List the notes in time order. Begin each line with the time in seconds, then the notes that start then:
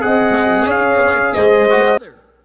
0.00 C4 G#4 D#5 F#5
0.66 C#4 C#5 F5
1.34 G#3 C5 D#5
1.69 F#4